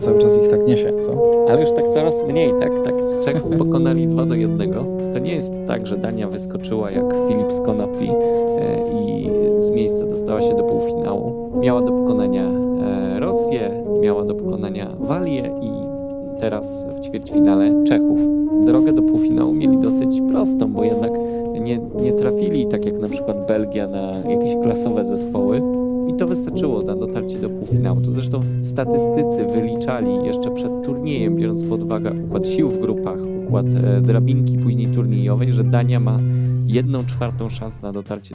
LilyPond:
\new Staff \with { instrumentName = "tuba" } { \time 4/4 \tempo 4 = 52 gis4 ais4 b4 e4 | fis2 b4 ais4 | gis4 ais4 b4. ais8 | gis8 fis8 cis'2 d'4 |
dis'4 c'4 ais4 gis4 | cis'4 ais4 b4 fis4 | b,4 ais4 b4 e4 | fis4 b,2. | }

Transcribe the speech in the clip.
cały czas ich tak niesie, co? Ale już tak coraz mniej, tak? Tak Czechów pokonali 2 do 1. To nie jest tak, że Dania wyskoczyła jak Filip z Konopli e, i z miejsca dostała się do półfinału. Miała do pokonania e, Rosję, miała do pokonania Walię i teraz w ćwierćfinale Czechów drogę do półfinału mieli dosyć prostą, bo jednak nie, nie trafili tak jak na przykład Belgia na jakieś klasowe zespoły. I to wystarczyło na dotarcie do półfinału. Tu zresztą statystycy wyliczali jeszcze przed turniejem, biorąc pod uwagę układ sił w grupach, układ e, drabinki później turniejowej, że Dania ma jedną czwartą szans na dotarcie